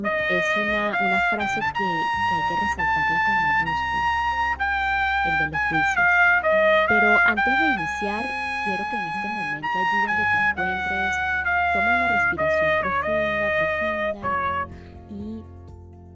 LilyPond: \new Staff \with { instrumentName = "trumpet" } { \time 4/4 \tempo 4 = 131 dis''2 f''4 g''8 a''16 ais''16~ | ais''2 a''2 | ais''2 g''2 | gis''8 g''8 f''4 dis''4 f''4 |
g''4 gis''2.~ | gis''4 ais''4 gis''4 fis''4~ | fis''4 f''2 dis''4 | cis''8 dis''2~ dis''8 cis''4 | }